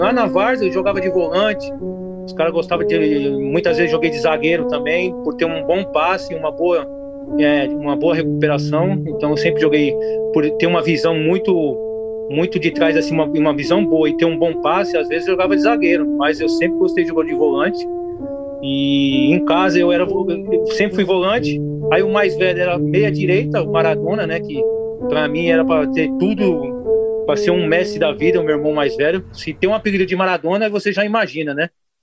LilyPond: \new Staff \with { instrumentName = "tuba" } { \time 4/4 \tempo 4 = 66 c'4 cis'4 fis4 gis4 | ais4 b4 cis'2 | d'4 d4 a2~ | a2 d'4 e'4 |
f'4 d'4 e'4 f'4 | cis'4 d'4 g8 a8 fis8 d8 | a4 d4 gis4 a8 b8 | c'4 b8 a8 gis4 a4 | }